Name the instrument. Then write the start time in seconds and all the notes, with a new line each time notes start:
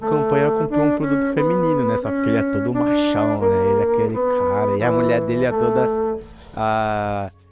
bassoon
0.00 A3
0.69 D4
1.00 C#4
1.36 B3
2.02 C#4
2.73 D4
3.39 A#3
4.13 B3
4.78 E3
5.49 A3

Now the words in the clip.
campanha com um produto feminino, né? Só que ele é todo machão, né? Ele é aquele cara. E a mulher dele é toda a,